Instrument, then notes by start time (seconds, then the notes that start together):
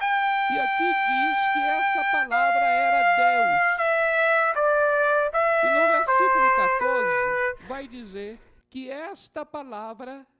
trumpet
0.00 G5
2.31 F5
3.78 E5
4.55 D5
5.33 E5
6.07 C5
6.79 B4